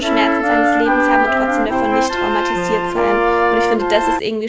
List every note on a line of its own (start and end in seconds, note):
0.00 0.41 C#4
0.00 0.42 E4
0.00 0.84 A4
0.00 0.42 E5
0.41 0.83 D4
0.41 1.26 D4
0.41 0.84 F5
0.84 1.28 B3
0.84 1.68 G4
0.84 1.26 G5
1.26 1.67 C4
1.26 1.47 C4
1.26 1.45 E5
1.45 1.67 D4
1.45 1.66 F5
1.67 1.88 C3
1.67 2.09 E4
1.67 2.96 C5
1.67 2.08 G5
1.89 2.09 C4
2.08 2.51 F4
2.08 3.99 F4
2.08 2.92 A5
2.54 2.94 F3
2.94 3.77 A#3
2.94 3.77 D5
2.94 3.78 F5
3.77 4.19 F4
3.77 4.19 C5
3.77 4.19 A5
3.99 4.19 E4